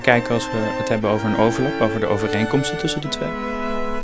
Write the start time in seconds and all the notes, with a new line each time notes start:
0.00 C4 D#4 C5 A5
1.01 C#4 E4 A#4 G5
1.51 A4
2.00 D4 F#5
3.03 G#3 B3 B4 E5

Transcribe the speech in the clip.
kijken als we het hebben over een overlap, over de overeenkomsten tussen de twee?